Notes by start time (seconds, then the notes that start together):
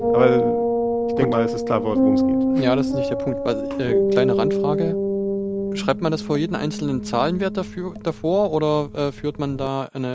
0.00 A#3
1.93 C4
2.90 C#4
3.87 G3
5.80 G#3